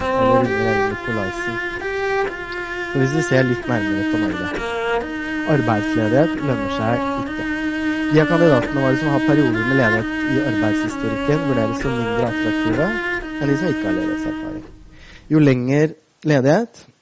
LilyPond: \new Staff \with { instrumentName = "cello" } { \time 4/4 \tempo 4 = 132 c'4 g'4 f'2 | g'4 f'2. | dis'4. d'8 ais4 dis'4~ | dis'2 cis'2 |
dis'2 d'4 dis'4~ | dis'4 f'4 dis'2 | cis'2 ais4 dis'4 | f'4 dis'2. | }